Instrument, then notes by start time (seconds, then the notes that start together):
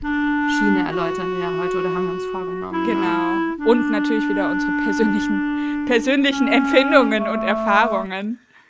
clarinet
0.02 D4
0.88 F#4
2.70 E4
3.57 D4
6.28 C#4
7.16 A3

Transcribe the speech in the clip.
Schiene erläutern wir ja heute oder haben wir uns vorgenommen. Ne? Genau. Ne? Und natürlich wieder unsere persönlichen, persönlichen Empfindungen und Erfahrungen.